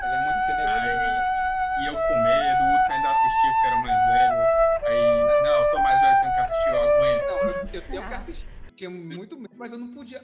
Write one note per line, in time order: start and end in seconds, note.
0.00 1.92 F#5
1.92 2.40 E5
2.40 2.88 F#5
2.88 3.84 A5
3.86 4.30 F#5
4.30 4.78 E5
4.81 5.75 D5
5.75 6.22 G5
6.22 6.46 F#5
6.49 6.73 E5
6.73 7.20 D5
7.20 7.68 C#5